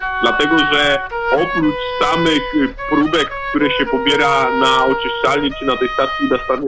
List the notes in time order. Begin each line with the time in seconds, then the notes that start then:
0.00 F#4
1.10 A#4
1.37 C#5
1.62 B4
2.77 C#5
3.04 D#5
3.29 C#5
3.59 B4
3.85 A#4
5.50 D#5